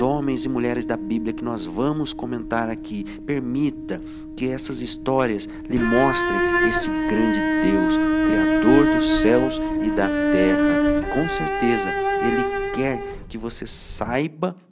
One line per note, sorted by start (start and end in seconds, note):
0.00 5.79 D#4
5.80 6.81 F4
6.81 9.97 D#4
10.01 11.02 D4
11.02 13.12 G4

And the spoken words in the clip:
homens e mulheres da Bíblia que nós vamos comentar aqui, permita que essas histórias lhe mostrem este grande Deus, Criador dos céus e da terra. Com certeza, Ele quer que você saiba